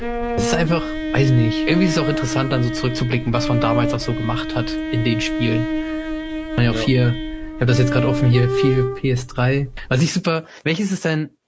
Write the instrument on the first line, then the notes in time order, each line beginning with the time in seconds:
viola
0.00 A#3
0.65 D#4
3.32 D4
4.00 D#4
7.66 D4
8.32 G4